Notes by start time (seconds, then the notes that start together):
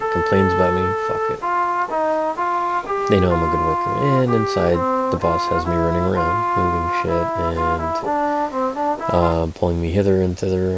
0.00 A4
1.41 F4
1.90 D#4
2.36 F4
2.86 G4
3.30 F4
4.27 G4
4.72 C4
5.20 F4
5.65 E4
6.15 F4
7.07 E4
7.55 F4
7.79 E4
8.05 D4
8.50 C4
8.74 D4
8.99 E4
9.21 F4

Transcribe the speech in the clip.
Complains about me, fuck it. They know I'm a good worker. And inside, the boss has me running around, moving shit, and uh, pulling me hither and thither.